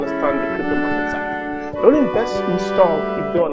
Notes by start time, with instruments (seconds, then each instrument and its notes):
0.00 bassoon C#4, clarinet E4, oboe A4, flute E5
0.57 clarinet D4, bassoon D4, flute F#5
1.72 bassoon B3, clarinet F#4, oboe B4, flute D5
2.30 bassoon G3, clarinet G4
2.87 flute E5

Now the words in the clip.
understand the crypto market cycle. Don't invest in stock if you don't